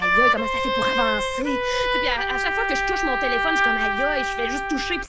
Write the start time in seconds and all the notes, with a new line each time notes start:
0.00 D5
0.36 C5
1.44 B4
2.16 G4